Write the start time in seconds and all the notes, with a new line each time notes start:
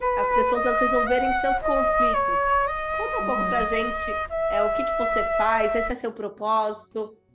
0.00 B4
0.54 D#5
1.06 F#5
1.61 D#5
2.13 C#5
2.67 D#5
4.29 E5